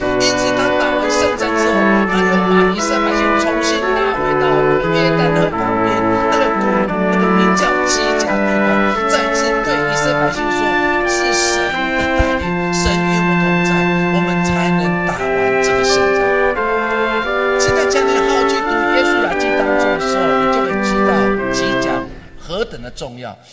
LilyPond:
<<
  \new Staff \with { instrumentName = "oboe" } { \time 4/4 \tempo 4 = 87 b'2 cis''4 d''4 | e''8 d''8 cis''4 b'2 | a'2 d''2 | e''2 f''4 a''4 |
g''2 a''2~ | a''2 g''2 | f''2 e''4 f''4 | g''8 f''8 e''4 d''4 c''4 | }
  \new Staff \with { instrumentName = "trumpet" } { \time 4/4 fis'4. gis'8 a'2 | b'4. a'4. gis'4 | e'2 d'8 e'8 fis'4 | b'4 a'2 d''4~ |
d''4 c''2.~ | c''4. d''8 e''4 d''4 | c''4 d''4 a'2 | g'1 | }
  \new Staff \with { instrumentName = "horn" } { \time 4/4 d'2 e'4 fis'4 | e'4. fis'16 g'16 fis'4 e'8 d'8 | cis'4. b8 a4 d'4~ | d'4 cis'4 d'4 f'4~ |
f'4 e'4 f'2~ | f'2 g'2 | a'4 g'2 f'4 | d'4 c'4 b4 e'4 | }
  \new Staff \with { instrumentName = "cello" } { \time 4/4 b,4 b4 a8 g8 fis4 | gis4 a4 d4 e4 | a,4 a8 g8 fis4 b8 a8 | g4 a4 d4 d'4 |
ais4 c'4 f2~ | f2 c'4. b8 | a4 b4 cis'4 d'4 | b4 c'4 g4 c4 | }
>>